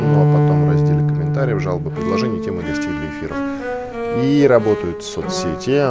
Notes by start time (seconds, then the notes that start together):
0.00 D3
1.95 A3
2.62 D4
3.29 C#4
3.59 B3
3.92 A#3
4.57 G#3
5.24 F#3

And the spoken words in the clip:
Ну а потом в разделе комментариев, жалобы, предложения, темы гостей для эфиров. И работают соцсети.